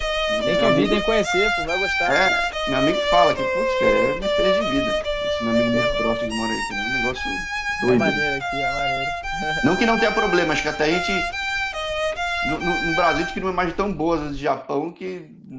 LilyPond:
\new Staff \with { instrumentName = "violin" } { \time 4/4 \tempo 4 = 143 dis''4 d''4 dis''4 f''4 | g''4 f''4 dis''4 d''4 | c''2 d''4 dis''4 | d''2. ais''4 |
g''4 gis''2 g''4 | f''2 g''2~ | g''2 f''4 g''4 | dis''4 f''4 g''2 | }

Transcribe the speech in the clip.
Tem que vir, tem que conhecer, pô, vai gostar. É, meu amigo fala que, putz, cara, é uma experiência de vida. Esse meu amigo aqui muito é, próximo que mora aí, cara. É um negócio é doido. É maneiro aqui, é maneiro. Não que não tenha problema, acho que até a gente no, no, no, Brasil que não é mais tão boas de Japão que